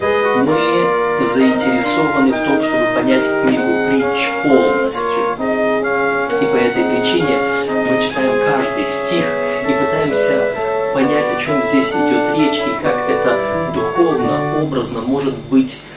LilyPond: <<
  \new Staff \with { instrumentName = "trumpet" } { \time 4/4 \tempo 4 = 131 dis''4 d''2 dis''8 f''8~ | f''4 g''8. dis''4 ais'4 fis''16~ | fis''8. f''2 cis''4 dis''16~ | dis''8. f''4 fis''2 f''16~ |
f''8. dis''4 gis''4 e''4~ e''16~ | e''1 | d''4 e''4 fis''4 e''4 | d''2 cis''4 d''4 | }
  \new Staff \with { instrumentName = "horn" } { \time 4/4 b'4 ais'2.~ | ais'2~ ais'8. g'4 gis'16~ | gis'4~ gis'16 ais'8 c''4 ais'4 gis'16~ | gis'4.~ gis'16 ais'4 gis'4~ gis'16~ |
gis'4.~ gis'16 c''4 cis''4~ cis''16~ | cis''2 d''4 cis''4 | b'4 a'2. | b'2 a'2 | }
  \new Staff \with { instrumentName = "trombone" } { \time 4/4 gis'8 fis'8 f'2 dis'4 | f'4 dis'2.~ | dis'8. cis'4 c'4 f'4 dis'16~ | dis'8. cis'2 dis'4 cis'16~ |
cis'8. dis'4 gis'2~ gis'16~ | gis'4 a'4 b'4 a'4 | fis'4 e'4 d'4. e'8 | fis'4 e'4. fis'16 g'16 fis'4 | }
  \new Staff \with { instrumentName = "tuba" } { \time 4/4 gis4 ais2 c'4 | d'4 dis'2~ dis'8. c'16~ | c'8. cis'4 a4 ais4 c'16~ | c'8. cis'4 ais4 c'4 cis'16~ |
cis'8. c'4 gis4 cis'4~ cis'16 | b4 cis'8. a16 gis4 a4 | b4 cis'4 d'4. cis'8 | b8 a8 g8 e8 a4 d4 | }
>>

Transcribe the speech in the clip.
мы заинтересованы в том, чтобы понять книгу притч полностью. И по этой причине мы читаем каждый стих и пытаемся понять, о чем здесь идет речь и как это духовно, образно может быть